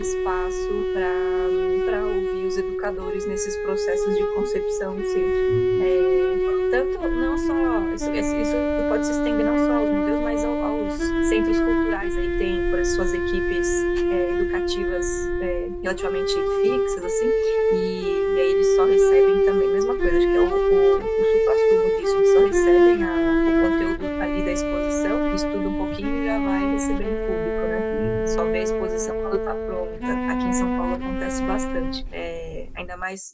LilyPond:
\new Staff \with { instrumentName = "viola" } { \time 4/4 \tempo 4 = 60 fis'2. gis'4~ | gis'4 fis'2 e'4 | d'2. e'4 | f'1 |
g'4 a'4 g'2 | f'8 g'8 a'4 g'8 f'8 e'4 | d'2 cis'4 a4~ | a2 b4 c'4 | }